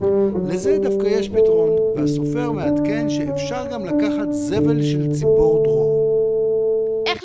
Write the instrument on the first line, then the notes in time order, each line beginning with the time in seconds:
tuba
0.00 G3
0.33 F#3
0.63 G3
1.33 A3
1.95 D3
2.61 D4
3.25 C#4
3.88 D4
4.55 D3
5.21 A3